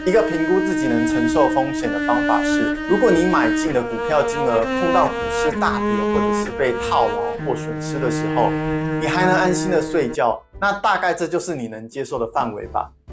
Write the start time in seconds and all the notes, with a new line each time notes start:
0.00 D#4
1.83 D4
2.75 D#4
3.71 A#3
4.63 C4
5.06 A#3
5.53 G#3
6.47 A#3
7.38 D#3